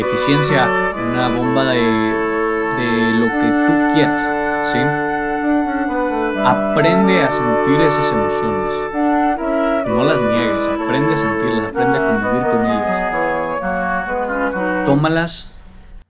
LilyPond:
<<
  \new Staff \with { instrumentName = "flute" } { \time 4/4 \tempo 4 = 128 d''2. cis''4~ | cis''2. fis''4~ | fis''1~ | fis''4. e''4. d''4~ |
d''2. fis''4 | e''4 d''2 cis''4~ | cis''4 fis''8 e''8 dis''2 | cis''2 b'2 | }
  \new Staff \with { instrumentName = "oboe" } { \time 4/4 b'4 a'4 b'4 a'4~ | a'1~ | a'1~ | a'8 b'2 a'4.~ |
a'1 | ais'4 b'2 a'4~ | a'4 fis'2 gis'4~ | gis'4 fis'4. f'8 fis'4 | }
  \new Staff \with { instrumentName = "clarinet" } { \time 4/4 fis'2 e'2~ | e'2. d'4~ | d'1~ | d'2~ d'8 cis'4 fis'8~ |
fis'2. d'4 | e'4 fis'4 e'2~ | e'4 cis'4 b2~ | b4 ais4 b8 cis'8 dis'4 | }
  \new Staff \with { instrumentName = "bassoon" } { \time 4/4 b4 fis4 gis4 a4~ | a2. d'4~ | d'4 d2~ d8 d'8 | cis'8 b8 a8 g4 a4 d8~ |
d2. d'4 | cis'4 b4 gis4 a4~ | a4 ais4 b8 ais8 gis8 fis8 | e4 fis4 gis4 fis4 | }
>>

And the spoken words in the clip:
eficiencia, una bomba de, lo que tú quieras, ¿sí? Aprende a sentir esas emociones, no las niegues, aprende a sentirlas, aprende a convivir con ellas. Tómalas